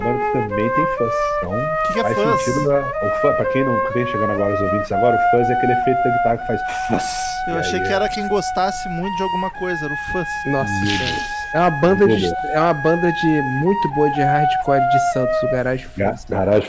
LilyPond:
\new Staff \with { instrumentName = "flute" } { \time 4/4 \tempo 4 = 123 gis'4 c''4 d''4 dis''4 | c''4. cis''8 dis''4 c''4 | cis''4 dis''4 f''4 fis''4 | f''4 fis''2.~ |
fis''2~ fis''8 ais''4 gis''8~ | gis''1~ | gis''4 fis''4 gis''2 | ais''8 gis''8 fis''4 f''4 dis''4 | }